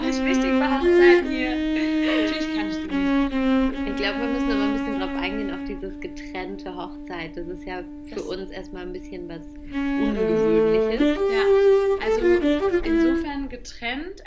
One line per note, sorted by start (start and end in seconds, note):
0.01 0.81 C4
0.81 1.22 F4
1.23 2.89 D#4
2.90 3.30 C#4
3.30 3.72 C4
3.74 5.80 C#4
5.80 9.71 D4
9.71 10.13 C#4
10.15 10.98 A3
10.98 11.16 D4
11.16 11.98 G4
12.02 12.21 A4
12.21 12.41 F4
12.41 12.60 D4
12.60 12.70 G4
12.70 12.80 F4
12.84 13.26 E4